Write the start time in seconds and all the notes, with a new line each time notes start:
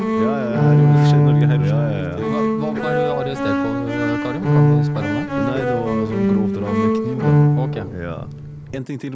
0.00 A3
0.55 D3
2.21 A3
2.78 B3
3.33 C#4
3.87 D4
4.43 D3
5.01 D4
5.28 C#4
5.58 B3
5.85 A3
6.11 G3
6.66 A3
7.21 D3